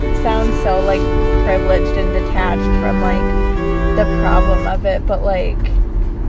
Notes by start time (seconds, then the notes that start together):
0.00 D3 D4 F#4 A4
2.35 G3 G4 B4
3.54 E3 E4 C#5